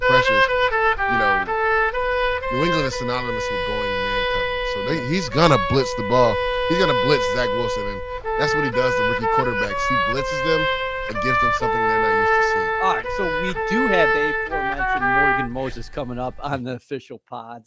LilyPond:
\new Staff \with { instrumentName = "oboe" } { \time 4/4 \tempo 4 = 124 b'8 c''8 b'8 a'8 g'4 a'4 | b'4 c''4 b'2~ | b'2. cis''4 | b'1~ |
b'4 a'4 b'4 a'8 b'8 | cis''4 c''2 d''4 | a'2. b'4 | a'2 g'8 fis'8 g'4 | }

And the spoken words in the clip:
pressures. You know, New England is synonymous with going man coverage. So they, he's gonna blitz the ball. He's gonna blitz Zach Wilson, and that's what he does to rookie quarterbacks. He blitzes them and gives them something they're not used to seeing. All right. So we do have the aforementioned Morgan Moses coming up on the official pod.